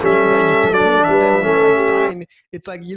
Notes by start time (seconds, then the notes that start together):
0.00 G3 C#4 A4 E5
0.71 F#3 D4 D5
1.04 G3 E5
1.10 B4
1.41 A3 C#4 A4
1.76 G4